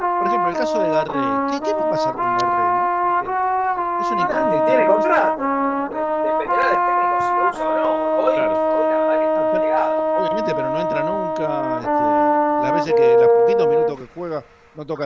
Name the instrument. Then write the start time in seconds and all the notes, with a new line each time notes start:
trombone
0.00 F4
0.53 D#4
1.12 C#4
1.60 D#4
2.17 F4
3.25 F#4
3.76 F4
4.31 D#4
5.37 C#4
5.91 D#4
6.47 F4
7.54 D#4
11.83 D4
12.87 A#3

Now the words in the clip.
por ejemplo, el caso de Garré, ¿qué, qué va a pasar con Garré, no? Porque es una Mirá, incógnita. tiene contrato, ¿no? De- dependerá del técnico si lo usa o no. Hoy, Claro. hoy la verdad que está pegado. Obviamente, pero no entra nunca. Este, las veces que, las poquitos minutos que juega, no toca